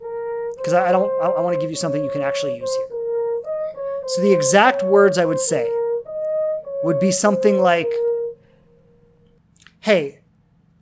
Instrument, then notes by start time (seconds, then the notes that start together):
horn
0.00 A#4
0.57 C5
1.72 C#5
2.59 C5
2.90 A#4
3.44 D#5
3.74 C#5
4.02 C5
4.61 C#5
5.21 C5
5.47 A#4
6.05 D#5
6.63 C#5
7.23 C5
7.80 A#4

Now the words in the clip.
Because I, don't, I, I want to give you something you can actually use here. So the exact words I would say would be something like, hey,